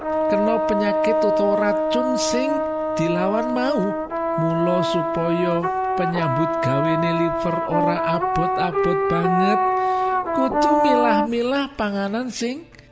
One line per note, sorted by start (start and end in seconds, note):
0.00 4.09 D#4
4.09 5.62 E4
5.62 6.13 F#4
6.17 7.70 E4
7.70 7.94 D4
7.94 8.20 E4
8.20 8.71 F#4
8.72 9.22 G4
9.22 10.25 F#4
10.25 10.50 E4
10.52 11.29 D4